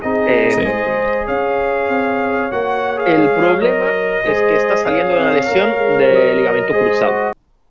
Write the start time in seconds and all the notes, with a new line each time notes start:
0.00 C4 D#4 G#4 D#5
0.64 G#3 G#4 C5
1.25 C#4 C#5 F5
1.88 C4
2.50 A#3 F#4 F#5
2.96 G#4 F5
3.16 G#3
3.59 F#3 A#4 D#5
4.24 G#3 G#4 C5
4.84 C#4 C#5 F5
5.17 C4
5.45 A#3 A#4
5.77 G#3
6.10 F#3 D#5
6.71 G#3 G#4 C5
7.05 F#4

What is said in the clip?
Eh, Sí. el problema es que está saliendo de una lesión de ligamento cruzado.